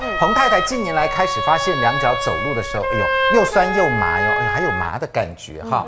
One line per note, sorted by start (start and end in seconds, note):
0.00 0.70 D#5
0.70 2.80 C#5
2.81 3.51 C5
3.51 4.89 G#4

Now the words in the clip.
嗯、洪太太近年来开始发现两脚走路的时候，哎呦，又酸又麻哟，哎呦，还有麻的感觉哈。